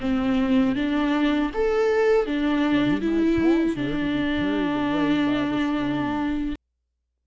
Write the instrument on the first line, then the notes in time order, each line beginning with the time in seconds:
viola
0.00 C4
0.75 D4
1.53 A4
2.25 D4
3.01 E4
3.76 D4